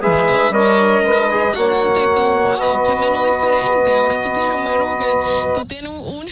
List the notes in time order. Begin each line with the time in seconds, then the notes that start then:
0.00 G#3 G#4 B4 E5
0.49 G3 A#4 C#5 D#5
1.02 G#3 B4
1.30 G#4
1.54 A#3 F#4 C#5 F#5
2.58 B3 B4 D#5